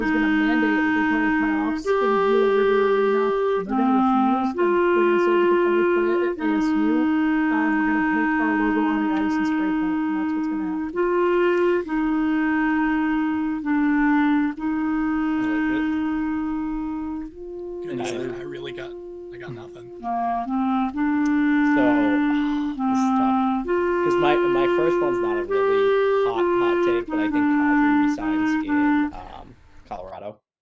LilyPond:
\new Staff \with { instrumentName = "clarinet" } { \time 4/4 \tempo 4 = 66 dis'2 g'2 | c'4 f'2 dis'4~ | dis'1 | f'4 dis'2 d'4 |
dis'2. f'4~ | f'2 ais8 c'8 d'4~ | d'4 c'4 f'2 | g'4 f'8. dis'16 d'4 dis'8 d'8 | }